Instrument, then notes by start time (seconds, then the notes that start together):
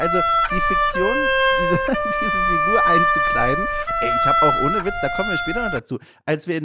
oboe
0.00 E5
0.48 D5
0.93 C5
1.93 D5
3.86 E5
4.84 F5